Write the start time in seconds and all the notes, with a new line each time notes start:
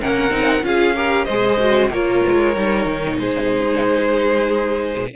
0.00 A#3 C#4 A#4 F#5
0.30 C4 D#4
0.62 C#4 F4 G#4 F5
0.95 G4 A#4
1.24 G#3 G#4 C5 D#5
1.59 F#4
1.89 A#3 F4 A#4 C#5
2.26 G#3
2.54 G3 D#4
2.85 D#3
3.18 G#3 G#4 C5